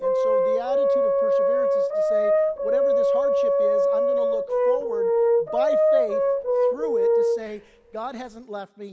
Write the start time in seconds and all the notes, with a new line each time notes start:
0.00 C5
0.64 C#5
1.90 D#5
2.56 C#5
4.48 B4
4.81 A#4
5.47 D#5
6.08 C#5
6.44 B4
6.79 A#4